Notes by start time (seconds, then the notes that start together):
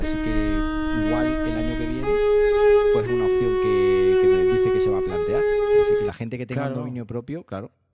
0.02 D#4
2.02 G#4
3.05 F#4
5.08 G#4